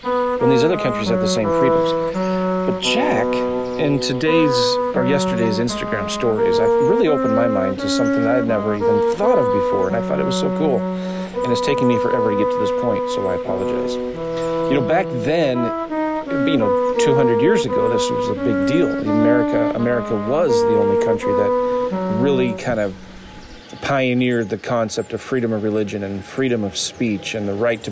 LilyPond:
\new Staff \with { instrumentName = "bassoon" } { \time 4/4 \tempo 4 = 85 b8 ais8 gis8 fis8 e4 fis4 | b,2 b4 fis4 | gis4 ais4 c'4 cis'4 | gis8 ais8 b4 fis2 |
b2. b,4 | e2 e'8 dis'8 cis'8 b8 | ais4 b4 cis'4 d'4 | gis4 ais4 b4 fis4 | }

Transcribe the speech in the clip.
when these other countries have the same freedoms? But Jack, in today's or yesterday's Instagram stories, I really opened my mind to something that I had never even thought of before, and I thought it was so cool. And it's taken me forever to get to this point, so I apologize. You know, back then, you know, 200 years ago, this was a big deal. America, America was the only country that really kind of pioneered the concept of freedom of religion and freedom of speech and the right to